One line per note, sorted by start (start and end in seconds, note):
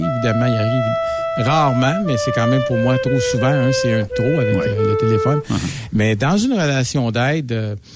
0.00 2.04 E5
2.04 2.70 D5
2.70 3.04 C5
3.04 3.35 B4
3.35 4.03 C5
4.09 4.75 B4
4.75 5.43 A4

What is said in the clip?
Évidemment, il arrive rarement, mais c'est quand même pour moi trop souvent. Un, c'est un trop avec Ouais. euh, le téléphone. Mais dans une relation d'aide, euh,